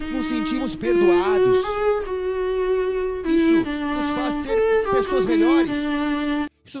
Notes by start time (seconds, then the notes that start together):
0.00 D#4
0.84 F4
1.23 F#4
1.63 G#4
2.06 F#4
3.24 E4
3.64 D4
4.48 A4
4.85 G4
5.06 F#4
5.27 E4
5.67 D4